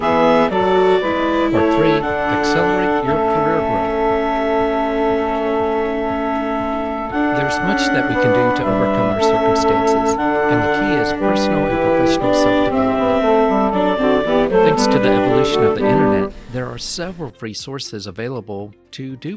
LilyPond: <<
  \new Staff \with { instrumentName = "clarinet" } { \time 4/4 \tempo 4 = 118 e''4 d''2 cis''4 | fis''2 e''2~ | e''1~ | e''2 fis''2~ |
fis''4 e''2. | fis''2 b'2 | d''4 e''2 d''4~ | d''8 c''8 b'4 a'4 g'4 | }
  \new Staff \with { instrumentName = "saxophone" } { \time 4/4 gis'4 a'4 b'4 a'4~ | a'1~ | a'1~ | a'1 |
b'2 a'2~ | a'2 g'2~ | g'2 a'4. fis'8 | g'8 a'4 g'4 fis'8 d'4 | }
  \new Staff \with { instrumentName = "viola" } { \time 4/4 b4 fis'4 e'2 | d'2 cis'2~ | cis'1~ | cis'2 d'2~ |
d'2 cis'2 | d'2. e'4 | d'4 c'2 d'8 c'8 | b8 a8 b16 c'16 d'4 a8 b4 | }
  \new Staff \with { instrumentName = "bassoon" } { \time 4/4 e4 fis4 gis4 a4 | d2 a2~ | a1~ | a2 d'4 cis'4 |
b4 g4 a2 | d2 g4 e4 | b4 c'8 b8 a8 g8 fis8 d8 | e8 fis8 g4 d4 g4 | }
>>